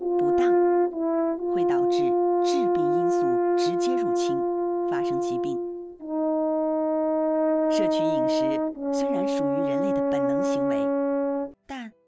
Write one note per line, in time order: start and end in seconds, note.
0.00 0.91 F4
0.91 1.38 E4
1.38 5.99 F4
5.99 8.74 D#4
8.74 11.50 C#4